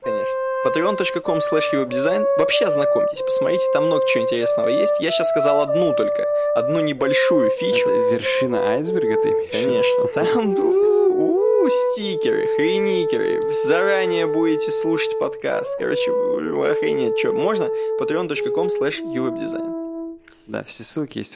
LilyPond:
\new Staff \with { instrumentName = "horn" } { \time 4/4 \tempo 4 = 95 c''2 d''4 cis''4 | d''4 c''2 d''4 | e''4 d''2 c''4 | b'4 c''8 b'8 a'4 b'4 |
a'8 g'8 fis'4 b'4 a'4~ | a'1~ | a'8 b'16 cis''16 b'4 a'2~ | a'4 gis'4 e'2 | }